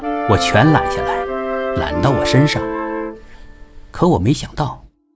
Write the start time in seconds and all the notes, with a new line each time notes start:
0.00 D4 A4 D5 F5
0.30 C4
0.63 B3 G4 G5
0.95 F5
1.26 C4 C5 E5
1.87 D4 F4 A4 D5
2.50 A3 E4 C5